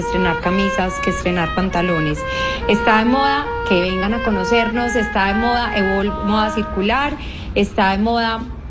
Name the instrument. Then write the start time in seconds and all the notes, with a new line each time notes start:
oboe
0.00 A#4
0.42 C5
0.82 C#5
1.24 D#5
1.70 C#5
2.15 C5
2.60 A#4
3.03 A4
3.44 A#4
3.86 C#5
4.08 C5
4.30 A#4
4.73 G#4
5.18 G4
5.62 G#4
6.04 D#4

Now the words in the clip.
estrenar camisas, que estrenar pantalones. Está de moda que vengan a conocernos, está de moda moda circular, está de moda